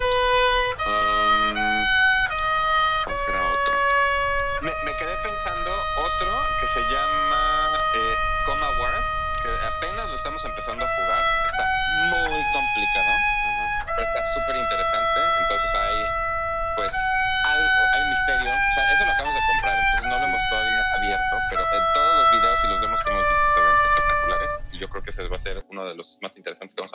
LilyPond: \new Staff \with { instrumentName = "oboe" } { \time 4/4 \tempo 4 = 78 b'4 dis''4 fis''4 dis''4 | cis''2 dis''2~ | dis''1~ | dis''2 e''4 fis''4 |
gis''2 e''2~ | e''2 fis''2 | g''4 a''8 g''8 fis''2 | e''2 d''2 | }